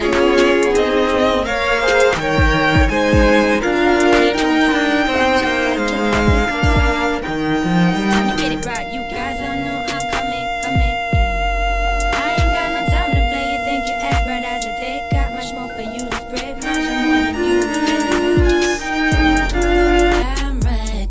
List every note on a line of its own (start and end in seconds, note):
0.00 0.73 C#4
0.00 0.70 F4
0.00 1.44 G#4
0.00 0.73 C#5
0.70 1.46 C4
0.70 1.42 D#4
0.70 1.45 D#5
1.43 2.15 A#3
1.43 1.79 A#4
1.43 1.80 C#5
1.43 2.17 F5
1.80 2.18 G#4
1.80 2.16 C5
2.15 2.87 D#3
2.15 2.89 A#4
2.15 2.91 C#5
2.15 2.88 G5
2.88 3.61 G#3
2.88 3.61 D#4
2.88 3.60 C5
2.88 3.60 G#5
3.60 4.35 D4
3.60 4.33 F4
3.60 5.05 A#4
3.60 4.33 F5
4.33 6.50 D#4
4.33 4.71 D#4
4.33 5.77 G5
4.71 5.06 D4
5.06 5.43 C4
5.06 6.49 C5
5.43 5.76 A#3
5.76 6.48 G#3
5.76 7.21 F5
6.49 7.21 A#3
6.49 7.22 D4
6.49 20.22 A#4
7.22 7.63 D#3
7.22 8.66 D#4
7.22 8.66 G5
7.64 7.94 F3
7.94 8.30 G3
8.34 8.69 D#3
8.66 16.63 A#3
8.66 16.61 D4
8.66 16.61 F5
16.61 17.35 D#4
16.61 17.34 D#4
16.61 17.33 G5
17.33 18.78 D4
17.33 17.68 F4
17.33 18.41 A#5
17.68 18.04 D#4
18.06 18.79 F4
18.44 18.80 G#5
18.78 19.50 D#4
18.78 19.52 D#4
18.78 19.52 G5
19.51 20.23 D4
19.51 20.23 F4
19.51 20.23 F5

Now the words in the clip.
I know I make all your dreams. I know I'm tired of what your motherfuckers doing. It's time you get it right, you guys all know I'm coming, coming, yeah. I ain't got no time to play. You think you act right as a day. Got much more for you to spread. My jam like you and fit. I'm